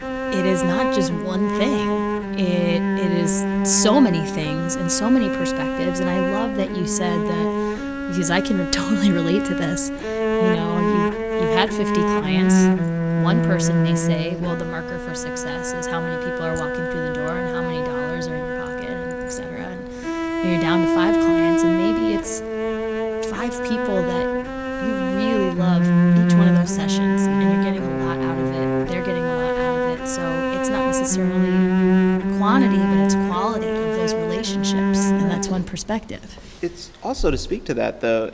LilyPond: \new Staff \with { instrumentName = "cello" } { \time 4/4 \tempo 4 = 54 c'4 gis4 g2 | c'2 gis4 cis'4~ | cis'4 a8 gis8 a8 gis8 fis8 e8~ | e4 b2.~ |
b2 e'2 | a4 b4 c'4 f4 | g4 c4 b4 c'4 | fis4 g4 a4 g4 | }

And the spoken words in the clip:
It is not just one thing. It it is so many things and so many perspectives. And I love that you said that because I can totally relate to this. You know, you you've had 50 clients. One person may say, well, the marker for success is how many people are walking through the door and how many dollars are in your pocket and et cetera. And you're down to five clients, and maybe it's five people that you really love each one of those sessions, and mm-hmm. you're getting a lot out of it. They're getting a lot out of it. So it's not necessarily quantity, but it's quality of those relationships, and Right. that's one perspective. It's also to speak to that though.